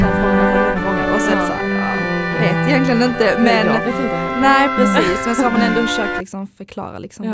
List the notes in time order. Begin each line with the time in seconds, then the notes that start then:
0.00 G3 B3 D4 G4
0.75 F#3 D4 A4 D5
1.55 G3 G4 B4
1.97 F3
2.33 E3
3.12 B3 D5
3.88 C4 C5 E5
5.43 D4 F4 F5
5.85 B4